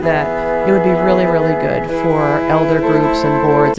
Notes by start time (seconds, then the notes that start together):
0.00 E3 B3 G#4 E5
1.88 E4 B4
2.81 A3 A4 C5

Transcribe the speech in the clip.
that it would be really, really good for elder groups and boards